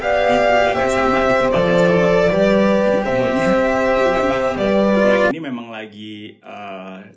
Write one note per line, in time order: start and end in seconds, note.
0.00 0.76 B3
0.00 1.52 G4
0.00 0.75 D5
0.00 0.74 F5
0.74 1.54 C4
0.74 2.27 C5
0.74 1.50 E5
1.50 2.30 F3
1.50 2.30 A4
1.50 3.02 D5
2.29 3.04 G3
2.29 4.95 G4
2.29 3.04 B4
3.04 4.56 C4
3.04 4.56 C5
3.04 4.57 E5
4.56 5.31 G3
4.56 5.31 B4
4.56 5.31 D5
4.95 5.31 F4